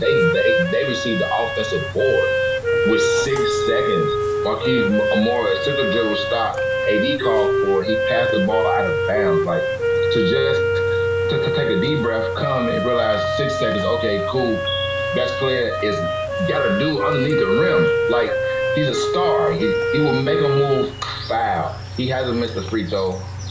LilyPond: \new Staff \with { instrumentName = "clarinet" } { \time 4/4 \tempo 4 = 92 ais'8 c''8 cis''2 c''4 | ais'4 gis'2 ais'8 c''8 | cis''2 c''4 g'4 | c''4 ais'4 g'8 c''8 ais'4~ |
ais'2. dis''4~ | dis''2 cis''2 | dis''4 cis''4 b'8 ais'4. | c''4 gis'4 ais'4 gis'4 | }